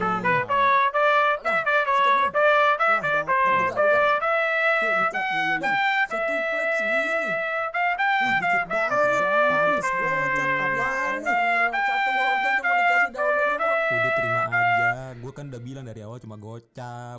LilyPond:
\new Staff \with { instrumentName = "trumpet" } { \time 4/4 \tempo 4 = 128 a'8 b'8 cis''4 d''4 e''8 d''8 | cis''4 d''4 e''8 d''8 c''4 | d''4 e''2 fis''4 | g''4 e''2.~ |
e''8 f''8 g''4 f''8 e''8 d''4~ | d''4 c''2. | f''4 g''2 f''4 | d''4 e''2 f''4 | }